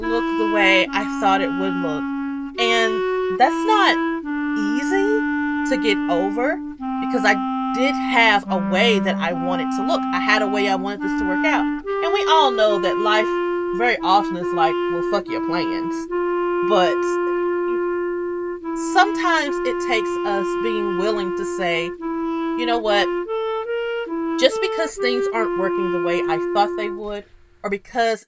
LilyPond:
\new Staff \with { instrumentName = "clarinet" } { \time 4/4 \tempo 4 = 71 e'4 cis'2 fis'4 | e'4 d'2. | c'2 g4 c'4~ | c'4 d'4 g'4 f'4~ |
f'8 e'8 f'4 e'4 f'4~ | f'2 e'4 f'4~ | f'2 e'4 f'8 a'8 | ais'8 e'8 a'8 g'8 f'2 | }